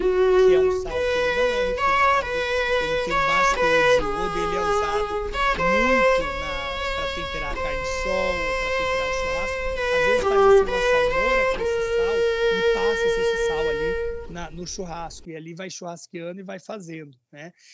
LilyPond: \new Staff \with { instrumentName = "viola" } { \time 4/4 \tempo 4 = 135 fis'2 b'2 | cis''4 b'2 cis''4 | b'4 gis'2. | cis''8 c''4. cis''2~ |
cis''4 c''2.~ | c''2 b'4 g'4 | b'4 c''4 ais'2~ | ais'1 | }